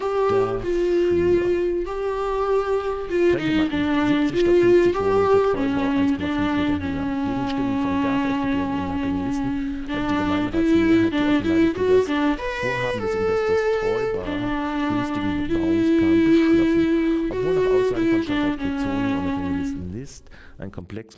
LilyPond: \new Staff \with { instrumentName = "viola" } { \time 4/4 \tempo 4 = 97 g'4 f'2 g'4~ | g'4 f'8 dis'8 d'4 f'4 | g'4 cis'4 d'4 cis'4~ | cis'1 |
d'4 e'4 d'8 e'8 fis'8 d'8 | b'4 a'2 d'4~ | d'4 e'2. | fis'4 e'8 d'8 cis'2 | }